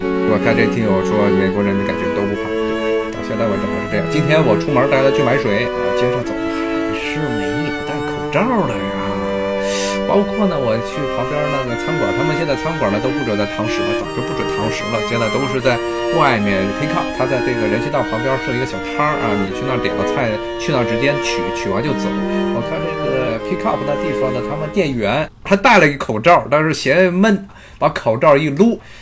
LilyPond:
<<
  \new Staff \with { instrumentName = "violin" } { \time 4/4 \tempo 4 = 77 fis'8 gis'8 a'4 b'4 cis''4 | e''2 cis''4 d''4 | e''4 fis''2 d''4~ | d''2 dis''4 f''4 |
g''4. gis''8 ais''4 c'''4 | ais''4 gis''2 fis''4 | f''4 dis''4 d''2 | dis''4 d''4 c''2 | }
  \new Staff \with { instrumentName = "violin" } { \time 4/4 cis'4 fis'4 e'2~ | e'4 gis'4 a'4 b'4 | a'2. b'4~ | b'2 c''4 ais'4~ |
ais'4 dis''8 d''8 dis''2 | d''4 dis''4 ais'2~ | ais'8 gis'8 fis'8 gis'8 ais'2~ | ais'2 gis'2 | }
  \new Staff \with { instrumentName = "viola" } { \time 4/4 a8 b8 cis'4 b4 a4 | b4 e'2 fis'4 | e'4 d'2.~ | d'4 g'2 f'4 |
dis'8 d'8 dis'8 f'8 g'4 gis'8 g'8 | f'4 dis'4 f'4 dis'4 | d'4 dis'4 f'2 | dis'8 f'8 g'4 dis'2 | }
  \new Staff \with { instrumentName = "cello" } { \time 4/4 fis2 gis4 a4 | gis4 e4 a4 b4 | cis'4 d'4 d4 g4~ | g2 c'4 d'4 |
dis'2 dis4 gis4 | ais4 c'4 d'4 dis'4 | ais4 b4 ais2 | g4 dis4 gis2 | }
>>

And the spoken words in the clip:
我看这听友说，美国人民感觉都不怕，对。到现在为止还是这样。今天我出门带他去买水，啊，街上走还是没有戴口罩的呀。包括呢，我去旁边那个餐馆，他们现在餐馆呢都不准在堂食了，早就不准堂食了。现在都是在 外面 pick up，他在这个人行道旁边设一个小摊儿啊，你去那儿点了菜，去那儿直接取，取完就走。我看这个 pick up 那地方的他们店员还戴了一个口罩，但是嫌闷，把口罩一撸，